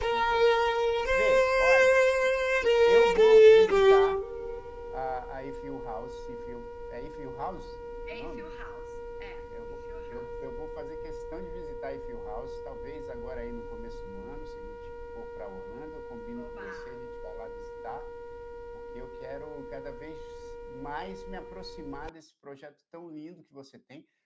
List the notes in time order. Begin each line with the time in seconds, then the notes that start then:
0.00 A#4
1.05 C5
2.63 A#4
3.16 A4
3.69 G4
4.21 A#4